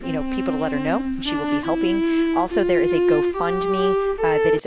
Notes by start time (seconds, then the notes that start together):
0.02 C4
1.25 D4
1.63 E4
2.50 F4
3.33 G4
4.18 A4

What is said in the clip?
you know people to let her know and she will be helping also there is a gofundme uh, that is